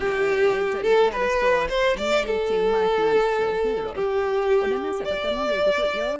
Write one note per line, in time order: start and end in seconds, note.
0.00 0.83 G4
0.83 1.11 A4
1.12 1.68 B4
1.68 1.97 C5
1.97 2.25 D5
2.26 3.94 A4
3.95 5.04 G4
5.04 6.16 D5